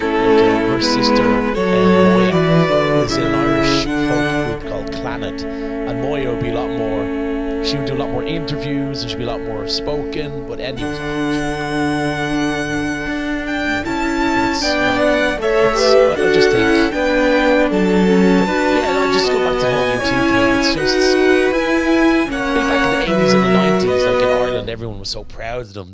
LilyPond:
<<
  \new Staff \with { instrumentName = "violin" } { \time 4/4 \tempo 4 = 78 a'4 b'4 cis''4 d''4 | e''4 fis''4 e''2~ | e''1~ | e''2 fis''2~ |
fis''4. g''8 a''4 g''8 fis''8 | e''4 fis''4 g''4 a''4~ | a''4. gis''4. fis''4 | gis''4 fis''4 e''4 dis''4 | }
  \new Staff \with { instrumentName = "violin" } { \time 4/4 e'2 a'4 b'4 | a'1~ | a'1~ | a'1~ |
a'2. d''4 | cis''8 b'8 a'4 b'4 a'4 | b'8 cis''8 dis''4 cis''4 b'4~ | b'4 cis''4 b'8 ais'8 b'4 | }
  \new Staff \with { instrumentName = "viola" } { \time 4/4 cis'4 b4 fis'2 | e'4 d'4 cis'2~ | cis'1~ | cis'2 d'2~ |
d'2 e'4 d'4 | a'8 g'8 fis'8 e'8 d'4. cis'8 | fis'2 e'4 fis'4 | e'4 cis'4 fis'2 | }
  \new Staff \with { instrumentName = "cello" } { \time 4/4 a4 gis4 fis4 e8 d8 | cis4 d4 a2~ | a1~ | a2 d2~ |
d4 d'4 cis'4 b4 | a4 d'8 cis'8 b4 fis4 | d'8 cis'8 b4 cis'4 dis'4 | e'4 ais4 fis4 b4 | }
>>